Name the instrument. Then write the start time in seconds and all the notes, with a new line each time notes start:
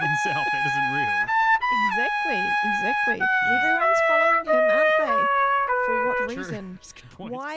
trumpet
0.00 G#5
1.27 A5
1.60 B5
1.90 G#5
3.19 F#5
3.80 E5
4.46 D#5
5.06 C#5
5.68 B4